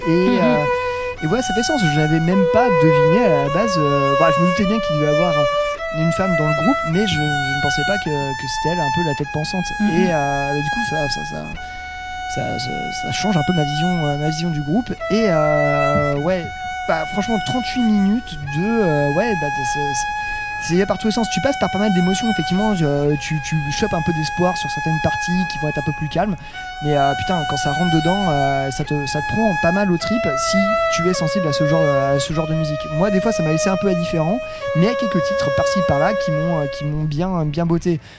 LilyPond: \new Staff \with { instrumentName = "violin" } { \time 4/4 \tempo 4 = 52 b'4 fis''4 b'4 cis''4 | d''4 e''4 fis''4 a''4 | gis''2 fis''2~ | fis''4 e''4 fis''2 |
gis''2 fis''2 | gis''2. fis''4~ | fis''4 gis''4 e''4 cis''4 | dis''2 cis''2 | }